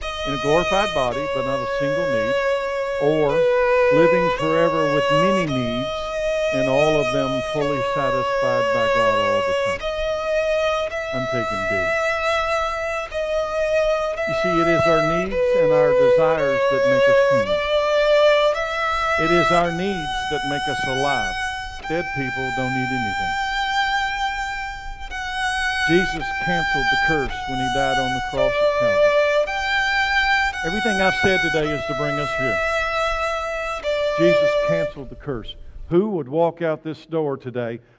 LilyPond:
\new Staff \with { instrumentName = "violin" } { \time 4/4 \tempo 4 = 55 dis''4 cis''2 b'4 | cis''4 dis''2 cis''4~ | cis''4 dis''4 e''2 | dis''4 e''4 b'4 cis''4 |
d''4 e''4 fis''2 | g''2. fis''4 | g''4 fis''4 d''4 g''4 | fis''4 e''2 d''4 | }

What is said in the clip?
in a glorified body, but not a single need, or living forever with many needs and all of them fully satisfied by God all the time. I'm taking B. You see, it is our needs and our desires that make us human. It is our needs that make us alive. Dead people don't need anything. Jesus canceled the curse when he died on the cross at Calvary. Everything I've said today is to bring us here. Jesus canceled the curse. Who would walk out this door today